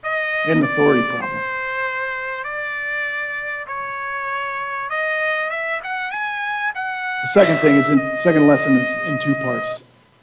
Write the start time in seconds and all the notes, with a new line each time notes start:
0.03 D#5
0.62 D5
1.21 C5
2.44 D5
3.67 C#5
4.89 D#5
5.49 E5
5.83 F#5
6.11 G#5
6.75 F#5
7.35 E5
7.95 D#5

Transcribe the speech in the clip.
They had an authority problem. The second thing is in second lesson is in two parts.